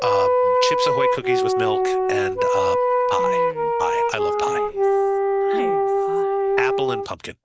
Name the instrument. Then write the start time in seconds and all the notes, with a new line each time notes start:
saxophone
0.00 B4
1.19 F#4
2.35 B4
3.52 A#4
4.11 G#4
4.71 G4